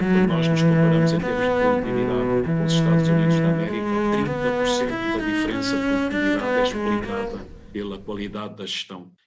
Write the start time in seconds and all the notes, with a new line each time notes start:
0.00 F#3
0.28 E3
1.22 B3
1.82 B2
2.45 E3
3.67 G#3
4.26 B3
4.89 E4
5.19 D#4
5.51 C#4
6.11 D4
6.40 B3
6.73 G#3
7.04 A#3